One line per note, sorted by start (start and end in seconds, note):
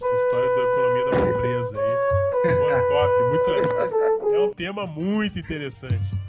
0.01 1.74 B4
1.74 2.32 C#5
2.32 3.91 B4
3.91 4.20 A4
4.22 4.51 G#4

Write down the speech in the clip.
Essa história da economia da pobreza aí. Boa, top, muito legal. É um tema muito interessante.